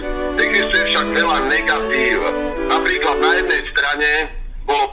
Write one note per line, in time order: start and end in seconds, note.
0.00 0.34 B3
0.00 0.71 D4
0.00 0.72 F#4
0.00 1.48 D5
0.34 0.71 A3
0.71 1.44 G#3
0.71 1.81 E4
0.71 1.46 B4
1.48 2.20 A3
1.48 2.56 A4
1.48 2.22 C#5
1.84 2.19 F#4
2.19 2.56 B3
2.19 2.55 D4
2.19 2.92 B4
2.55 2.90 C#4
2.55 2.91 E4
2.55 2.92 G4
2.90 3.63 D4
2.90 3.66 F#4
2.90 3.65 A4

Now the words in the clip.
Existuje však veľa negatív. Napríklad na jednej strane bolo